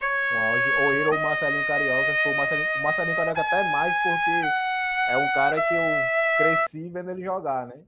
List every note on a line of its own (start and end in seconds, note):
0.01 1.11 C#5
1.11 3.33 D#5
3.34 4.42 G#5
4.42 5.54 F#5
5.56 6.67 E5